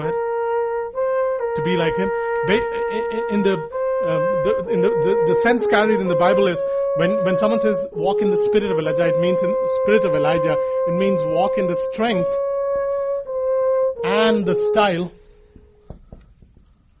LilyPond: \new Staff \with { instrumentName = "horn" } { \time 4/4 \tempo 4 = 129 ais'2 c''4 ais'4~ | ais'1 | c''2 ais'2 | gis'8 ais'8 c''4 cis''2~ |
cis''4 gis'4. ais'8 c''4~ | c''1~ | c''2 cis''2~ | cis''8 c''4. ais'4 gis'4 | }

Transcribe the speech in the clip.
ahead. To be like him. In the, um, the in the, the, the sense carried in the Bible is when, when someone says walk in the spirit of Elijah, it means in spirit of Elijah, it means walk in the strength and the style